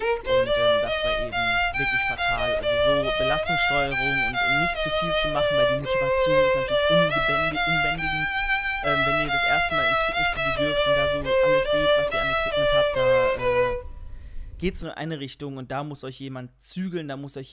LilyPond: \new Staff \with { instrumentName = "violin" } { \time 4/4 \tempo 4 = 139 ais'8 c''8 d''4 dis''4 f''4 | g''4 f''8 dis''8 d''4 dis''4 | f''4 g''4 f''4 dis''4~ | dis''8 d''4 c''2 d''8~ |
d''8 e''4 f''4 g''4.~ | g''8 e''4 f''4 e''4 f''8 | e''8 d''4. c''4 d''4 | e''4 d''4 c''4 b'4 | }